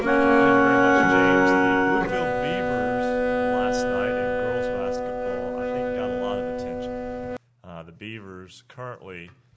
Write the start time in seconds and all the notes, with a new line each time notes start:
0.00 A#3 C#4 C#5 F#5
1.03 F#3 A#4
2.05 B3 F#4 D5